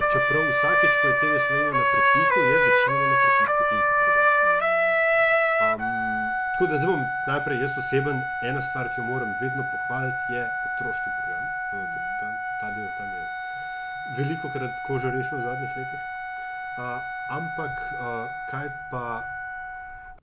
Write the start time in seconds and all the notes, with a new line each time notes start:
0.00 D5
1.72 C#5
2.30 B4
2.88 C#5
3.47 D5
4.60 E5
5.77 F#5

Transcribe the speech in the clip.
Pa? Čeprav vsakeč, ko je TV Slovenija na prepihu, je večinoma na prepihu infoprogram. Um, tako da zdaj bom najprej jaz oseben. Ena stvar, ki jo moram vedno pohvaliti, je otroški program. No, tr- Ta, ta del tam je veliko krat kožo rešil v zadnjih letih. Uh, ampak uh, kaj pa